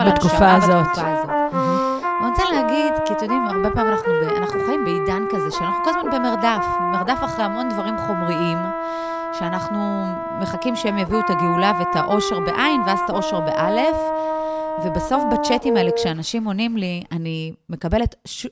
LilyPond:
\new Staff \with { instrumentName = "trombone" } { \time 4/4 \tempo 4 = 119 d'8 dis'8 f'4 dis'8 d'8 c'4 | f'4 dis'4. f'8 g'8 a'8 | ais'8 gis'8 g'2 f'4 | e'4 f'4 e'2~ |
e'1~ | e'2 f'2 | g'4 f'4 dis'2~ | dis'2 d'4 ais4 | }